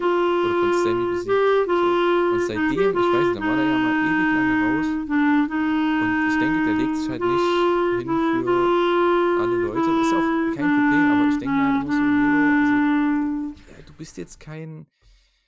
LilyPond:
\new Staff \with { instrumentName = "clarinet" } { \time 4/4 \tempo 4 = 142 f'2. g'4 | f'2 dis'8 g'8 f'4 | dis'1 | d'4 dis'2.~ |
dis'4 f'2 e'4 | f'2. e'4~ | e'4 d'2 cis'4 | d'1 | }